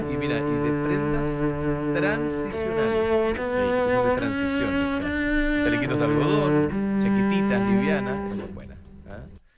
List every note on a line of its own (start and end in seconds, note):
0.00 2.50 D3
2.52 3.35 A3
3.37 4.18 B3
4.18 5.01 C#4
5.01 5.84 D4
5.86 6.69 D3
6.71 8.38 G3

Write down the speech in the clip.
y mira, y de prendas transicionales, Sí, porque son de transición. exacto. Chalequitos de algodón, chaquetitas livianas, esas son buenas. ¿ah?